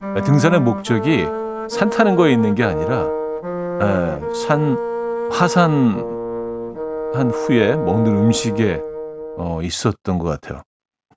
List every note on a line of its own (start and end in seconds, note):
0.00 0.85 G3
0.85 1.69 A3
1.70 2.54 A#3
2.57 3.41 D#3
3.41 4.20 F3
4.20 5.89 A#3
5.90 6.73 A#2
6.73 9.48 D#3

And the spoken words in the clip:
등산의 목적이 산 타는 거에 있는 게 아니라 에, 산 하산 한 후에 먹는 음식에 어, 있었던 것 같아요.